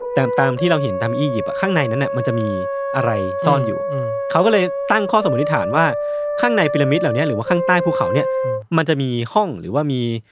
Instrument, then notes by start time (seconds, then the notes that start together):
horn
0.00 B4
0.56 C#5
5.18 D5
7.45 C5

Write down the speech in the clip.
ตามตามที่เราเห็นตามอียิปต์อะข้างในนั้นน่ะมันจะมีอะไรซ่อนอยู่อืมเขาก็เลยตั้งข้อสมมติฐานว่าข้างในพีระมิดเหล่านี้หรือว่าข้างใต้ภูเขาเนี่ยอืมมันจะมีห้องหรือว่ามี